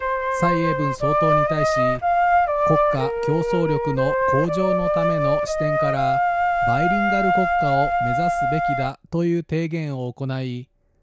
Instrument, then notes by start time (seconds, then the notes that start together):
flute
0.00 C5
1.00 D5
1.47 D#5
2.01 F5
2.47 D5
2.98 A#4
3.96 C5
4.47 D5
5.46 D#5
5.95 F5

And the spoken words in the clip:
蔡英文総統に対し国家競争力の向上のための視点からバイリンガル国家を目指すべきだという提言を行い